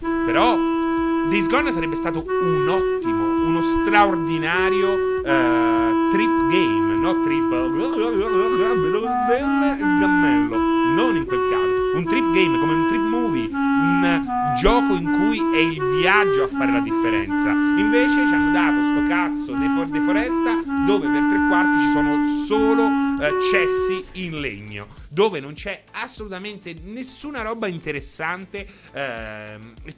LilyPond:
\new Staff \with { instrumentName = "clarinet" } { \time 4/4 \tempo 4 = 80 e'2. fis'4 | e'2 fis'4 e'4~ | e'2. fis'4 | b8 cis'8 d'4 e'4 fis'4 |
e'2 cis'4 b8 cis'8 | d'8 e'8 fis'8 g'8 cis'8 e'8 d'4~ | d'2 cis'8 d'8 e'8 cis'8 | d'2 cis'4 fis'4 | }